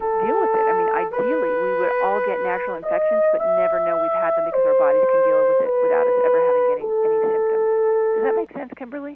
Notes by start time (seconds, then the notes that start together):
0.00 A4
1.12 B4
2.83 D#5
3.40 E5
4.53 C5
5.64 B4
6.79 A4